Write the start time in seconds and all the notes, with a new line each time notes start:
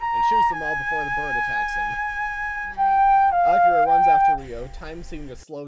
0.00 A#5
0.52 G#5
2.76 G5
3.31 F5
3.85 G5